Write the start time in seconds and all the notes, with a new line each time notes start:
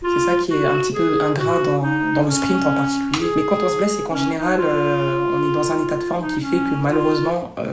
0.01 F4
0.47 F#4
0.91 G#4
1.37 F#4
1.80 D#4
2.26 C#4
3.19 G#4
4.10 C#4
4.37 D#4
4.56 F4
6.18 D#4
6.40 C#4
6.88 F4